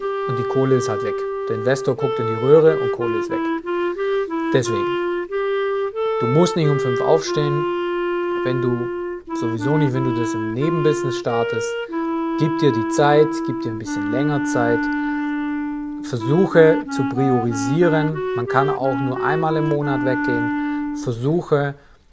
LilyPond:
\new Staff \with { instrumentName = "clarinet" } { \time 4/4 \tempo 4 = 91 g'2. a'4 | g'8 f'8 e'8 f'8 g'8 e'8 f'4 | g'4 a'4 g'4 f'4~ | f'2 e'8 d'8 e'4 |
f'4 ais'4 e'2~ | e'4 d'2.~ | d'8 e'8 d'8 cis'8 b8 cis'8 d'8 fis'8 | g'8 cis'8 fis'8 e'8 d'2 | }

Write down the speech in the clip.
und die Kohle ist halt weg. Der Investor guckt in die Röhre und Kohle ist weg. Deswegen, Du musst nicht um fünf aufstehen, wenn du sowieso nicht, wenn du das im Nebenbusiness startest. Gib dir die Zeit, gib dir ein bisschen länger Zeit. Versuche zu priorisieren. Man kann auch nur einmal im Monat weggehen. Versuche